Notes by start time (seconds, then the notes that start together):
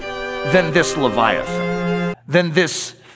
0.00 B3 G4 D5 G5
0.72 C4 C5 D#5
1.43 F3 G#4 F5